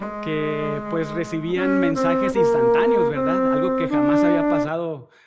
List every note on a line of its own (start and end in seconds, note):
0.00 1.53 G#3
1.54 1.93 C#4
1.94 2.33 C4
2.34 3.12 A#3
3.14 3.89 C4
3.89 4.67 D4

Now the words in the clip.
que pues recibían mensajes instantáneos, ¿verdad? Algo que jamás había pasado,